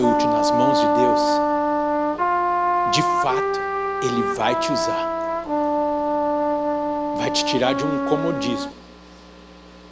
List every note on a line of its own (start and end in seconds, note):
0.00 2.18 D4
2.18 3.27 F4
3.28 4.37 G4
4.37 5.45 E4
5.45 7.63 D4
7.63 8.72 C#4